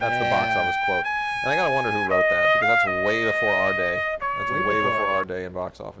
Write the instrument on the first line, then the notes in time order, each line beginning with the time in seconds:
trumpet
0.00 G5
1.04 G#5
2.10 D#5
2.62 F5
2.86 D#5
4.20 C#5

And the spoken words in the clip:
That's the box office quote. And I gotta wonder who wrote that because that's way before our day. That's way, Way before, before our, day in box office.